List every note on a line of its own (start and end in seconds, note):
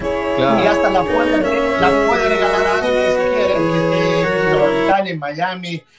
0.00 1.05 C#4
0.00 1.05 E4
0.00 1.37 G#4
0.00 1.43 C#5
1.07 1.41 B3
1.07 1.42 D#4
1.37 1.76 A#3
1.37 2.10 C#4
1.37 2.08 C#5
1.37 2.81 E5
1.79 2.11 G#3
2.10 2.80 F#3
2.10 3.52 F#4
2.10 2.82 A#4
2.80 3.51 B3
2.80 4.23 B4
2.80 3.16 D#5
3.18 4.92 C#5
3.53 4.22 E3
3.53 4.23 G#4
4.22 4.92 F#3
4.22 4.58 F#4
4.22 4.92 A#4
4.60 4.92 E4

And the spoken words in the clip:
Claro. y hasta la puede, re- la puede regalar a alguien si quieren, que esté, qué sé yo, en Italia, en Miami,